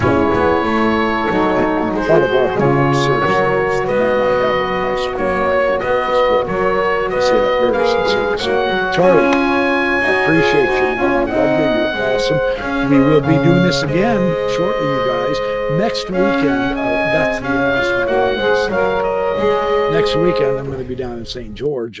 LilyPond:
<<
  \new Staff \with { instrumentName = "oboe" } { \time 4/4 \tempo 4 = 93 cis''2. c''4 | cis''2 dis''2 | cis''4 dis''4 cis''4 dis''4 | f''4 fis''4 gis''2~ |
gis''4. fis''2 f''8 | dis''8 f''4 dis''2~ dis''8~ | dis''4 f''8 fis''8 gis''4 f''4 | fis''4 f''8 dis''2~ dis''8 | }
  \new Staff \with { instrumentName = "horn" } { \time 4/4 gis'4 a'2 gis'4~ | gis'4 ais'4 b'2 | cis''4 b'4 ais'4 b'4~ | b'4 cis''2.~ |
cis''8 c''8 cis''8 dis''4 c''4 cis''8 | c''8 cis''4 c''2~ c''8~ | c''4 cis''4 dis''4 cis''4~ | cis''8 c''8 cis''2 c''4 | }
  \new Staff \with { instrumentName = "saxophone" } { \time 4/4 e'2 dis'4~ dis'16 f'16 fis'8 | f'4 fis'2.~ | fis'1 | gis'4 fis'4 f'4. fis'8 |
gis'8 fis'8 f'8 dis'4 gis'4.~ | gis'1~ | gis'1 | fis'8 gis'8 ais'4 gis'2 | }
  \new Staff \with { instrumentName = "double bass" } { \time 4/4 cis'8 b8 a4 fis4 gis4 | cis4 fis4 b2 | ais4 b4 fis4 b4 | ais8 gis8 ais8 fis8 cis'4. dis'8 |
f'8 dis'8 cis'8 c'4 gis4 cis'8~ | cis'8 cis4 gis2~ gis8~ | gis4 cis'4. c'8 cis'8 f'8 | ais8 gis8 fis4 gis2 | }
>>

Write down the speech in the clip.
done our homework. Yeah. And part of our homework, seriously, is the man I have on my screen right here with this book. I say that very sincerely. So, Charlie, I appreciate you, man. I love you. You're awesome. We will be doing this again shortly, you guys. Next weekend, uh, that's the announcement I wanted to say. Next weekend, I'm going to be down in St. George